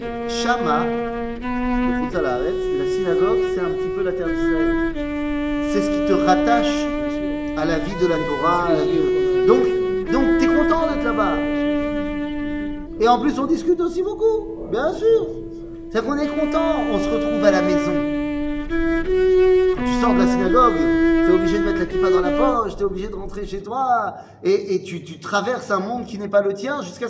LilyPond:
\new Staff \with { instrumentName = "viola" } { \time 4/4 \tempo 4 = 85 ais2 b4 fis'4~ | fis'2 e'4 d'4~ | d'2.~ d'16 b'8.~ | b'16 fis'2 e'4 d'8.~ |
d'2~ d'16 e'4.~ e'16~ | e'2. d'4~ | d'2~ d'8 e'8 fis'4 | b4 e'2 fis'8 d'8 | }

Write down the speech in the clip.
Shama, le Haaretz, la synagogue, c'est un petit peu la terre d'Israël. C'est ce qui te rattache à la vie de la Torah. de-. Donc, donc tu es content d'être là-bas. Et en plus, on discute aussi beaucoup, bien sûr. C'est qu'on est content, on se retrouve à la maison. Quand tu sors de la synagogue, tu es obligé de mettre la kippa dans la poche, tu es obligé de rentrer chez toi, et, et tu, tu traverses un monde qui n'est pas le tien jusqu'à